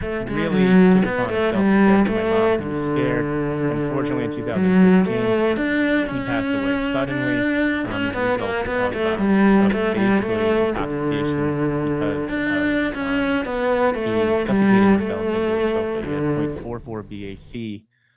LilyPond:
\new Staff \with { instrumentName = "cello" } { \time 4/4 \tempo 4 = 116 a8 gis8 fis4 b8 a8 g4 | a4 d2.~ | d8. fis4 a4 d'4 cis'16~ | cis'4.~ cis'16 d'4. cis'8 b16~ |
b16 ais8 b8 a8 g4 a8 g8 a16~ | a8. d2. d'16~ | d'4 cis'4 b4 a4 | g4 a2 d4 | }